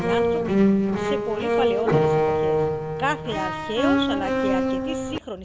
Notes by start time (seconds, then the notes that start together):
0.00 A#3
0.47 G3
0.94 G#3
1.40 A#3
1.91 D#3
3.31 D#4
3.76 C#4
4.22 C4